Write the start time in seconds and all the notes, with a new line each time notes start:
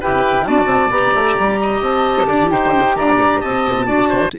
0.00 E4 G4 B4 G5
0.44 D4 F#4 D5 A5
0.65 C4
0.90 B3 G4 A#5
1.14 A3
1.38 G3
1.60 D#5
1.81 C4 A5
2.27 D4 D5
2.50 D#4 C5 G5
2.95 D4 D5 A#5
3.40 C4 D#5 A5
3.86 D4 F#4 D5
4.08 C5